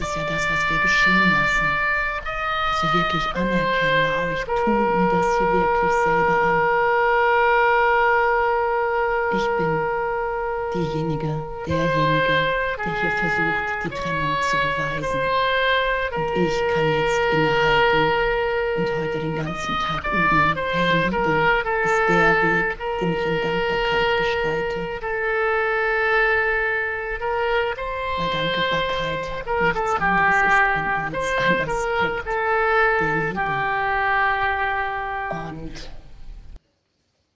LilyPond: \new Staff \with { instrumentName = "oboe" } { \time 4/4 \tempo 4 = 54 d''2 dis''4 c''4 | ais'1~ | ais'2~ ais'8 c''4 gis'8~ | gis'8 cis''4 c''4 ais'4.~ |
ais'4. dis''8 d''8 c''8 ais'8 a'8~ | a'8 ais'2 a'4.~ | a'8 ais'8 c''4. ais'16 a'16 g'4 | c''8 ais'8 a'4 g'2 | }